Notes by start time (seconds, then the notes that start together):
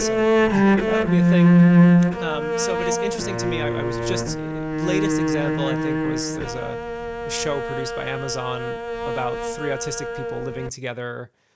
0.00 A3
0.51 G3
0.80 A3
1.06 F3
2.12 A#3
3.19 A#2
4.26 D#3
6.42 A#3